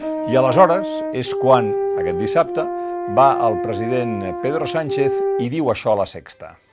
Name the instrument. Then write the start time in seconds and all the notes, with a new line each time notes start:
horn
0.00 D#4
1.24 G4
2.43 F4
4.85 G4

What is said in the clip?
I aleshores és quan, aquest dissabte, va el president Pedro Sánchez i diu això a la Sexta.